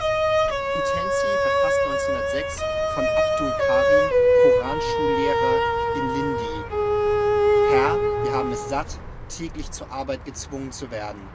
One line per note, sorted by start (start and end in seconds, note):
0.00 0.50 D#5
0.50 2.57 C#5
2.57 3.59 D#5
3.59 4.11 C#5
4.11 4.62 B4
4.62 6.69 A#4
6.69 8.76 G#4